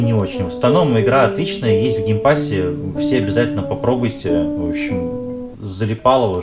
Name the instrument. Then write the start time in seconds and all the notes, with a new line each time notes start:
tuba
0.00 C#4
0.32 B3
0.64 A3
0.97 G3
1.63 A3
2.28 D3
2.94 D4
3.58 C#4
4.26 D4
4.88 B3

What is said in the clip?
не очень. В остальном игра отличная, есть в Game Pass е, все обязательно попробуйте. В общем, залипалово,